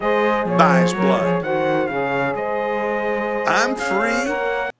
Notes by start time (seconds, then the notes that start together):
0.00 G#3 G#4 C5 D#5
0.46 F3 C#5
0.70 C5
0.93 F#3 A#4 C#5
1.17 F3 G#4
1.41 D#3 F#4 C5 F#5
1.87 C#3 G#4 C#5 F5
2.34 G#3 C5 D#5
3.78 C#4 C#5 F5
4.01 C4
4.25 A#3 A#4 F#5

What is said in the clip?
by his blood. I'm free